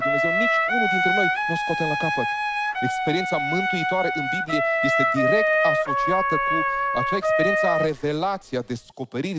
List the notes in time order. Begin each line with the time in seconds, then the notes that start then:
0.00 E5
0.69 F#5
1.35 G#5
2.74 F#5
4.48 E5
5.16 D#5
5.86 C#5
7.22 D#5